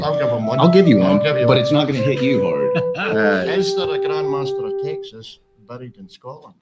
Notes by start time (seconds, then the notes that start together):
0.00 D5
0.41 E5
0.84 D5
1.95 C5
2.13 B4
3.02 A4
3.40 G4